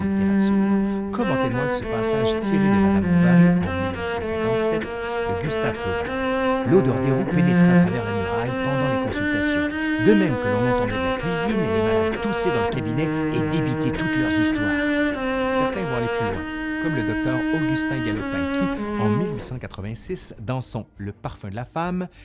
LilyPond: \new Staff \with { instrumentName = "cello" } { \time 4/4 \tempo 4 = 99 g2 c'8 b8 a4 | g4 f4 c'8 ais8 a4 | ais4 a8 ais8 c'4 c4 | f4 ais4 c'4 d'4 |
dis'4 b4 c'8 ais8 a4 | ais4 dis2 dis'4 | d'4 c'4 ais4 dis'4~ | dis'2 cis'4 gis4 | }